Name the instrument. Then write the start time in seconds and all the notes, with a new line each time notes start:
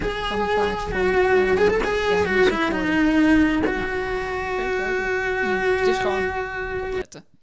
cello
0.01 G#4
0.91 F#4
1.57 G#4
1.69 A4
1.84 G#4
2.25 F#4
2.49 E4
2.71 D#4
3.66 F#4